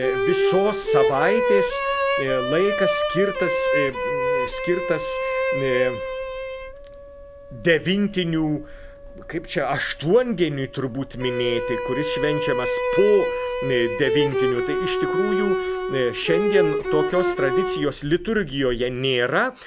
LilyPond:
\new Staff \with { instrumentName = "violin" } { \time 4/4 \tempo 4 = 107 g'4. a'8 b'4 cis''4 | d''2 c''4 b'4 | c''1 | cis''1~ |
cis''1 | b'1~ | b'4 a'8 g'8 fis'2~ | fis'4 gis'4 fis'8 f'8 fis'4 | }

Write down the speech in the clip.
visos savaitės E, laikas skirtas, e, skirtas e, devintinių kaip čia aštuondieniui turbūt minėti, kuris švenčiamas po e, devintinių. Tai iš tikrųjų e, šiandien tokios tradicijos liturgijoje nėra,